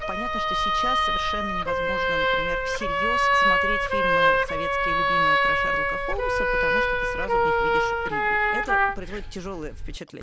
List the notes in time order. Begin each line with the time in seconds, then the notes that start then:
0.00 D#5
1.66 C5
2.79 C#5
3.89 C5
4.47 C#5
6.17 B4
7.28 A#4
8.10 G#4
8.67 G4